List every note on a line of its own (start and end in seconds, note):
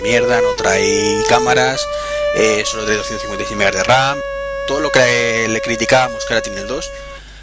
0.00 0.57 B4
0.57 1.72 A4
1.73 2.60 D5
2.61 7.19 C#5